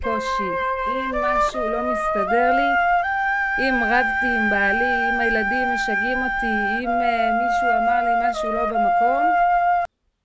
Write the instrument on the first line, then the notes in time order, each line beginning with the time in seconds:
flute
0.02 C5
1.13 D5
1.53 D#5
2.27 F5
3.02 G5
6.83 F5
8.34 D#5
8.72 F5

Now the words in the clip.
קושי, אם משהו לא מסתדר לי, אם רבתי עם בעלי, אם הילדים משגעים אותי, אם uh, מישהו אמר לי משהו לא במקום,